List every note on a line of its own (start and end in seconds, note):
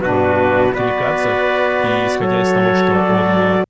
0.00 0.73 B2
0.00 0.73 D4
0.00 0.73 F#4
0.00 0.73 B4
0.73 2.20 B3
0.73 3.64 F#4
0.73 2.20 B4
0.73 2.21 D5
2.20 3.64 F#3
2.20 3.64 A4
2.20 2.93 C#5
2.93 3.64 D5